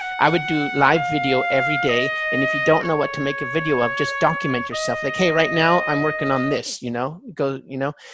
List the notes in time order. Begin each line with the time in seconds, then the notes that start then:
0.00 F#5
0.94 F5
1.88 D#5
2.82 C#5
4.71 D#5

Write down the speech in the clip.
I would do live video every day. And if you don't know what to make a video of, just document yourself. Like, hey, right now I'm working on this, you know, go, you know,